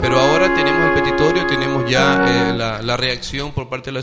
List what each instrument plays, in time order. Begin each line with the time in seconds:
0.00 bassoon C#3, clarinet F4, oboe G#4, flute C#5
1.92 bassoon F#3, clarinet C#4, oboe F#4, flute A#4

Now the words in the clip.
Pero ahora tenemos el petitorio, tenemos ya eh, la, la reacción por parte de la